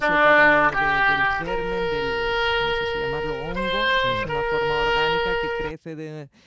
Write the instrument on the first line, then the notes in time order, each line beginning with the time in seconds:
oboe
0.00 D4
0.72 G4
1.46 A#4
3.55 C5
4.28 A#4